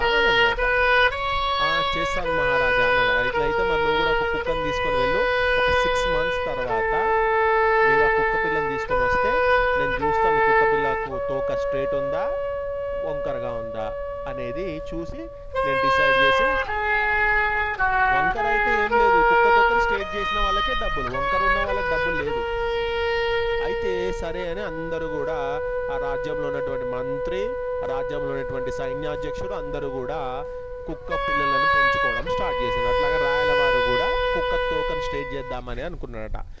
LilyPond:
\new Staff \with { instrumentName = "oboe" } { \time 4/4 \tempo 4 = 54 ais'8 b'8 cis''4 b'4 ais'4 | b'2 a'2 | b'4 a'4 cis''2~ | cis''2 c''4 gis'4 |
fis'8 gis'8 ais'4 dis''4 cis''8 b'8 | ais'2 b'2~ | b'1 | cis''4 b'2. | }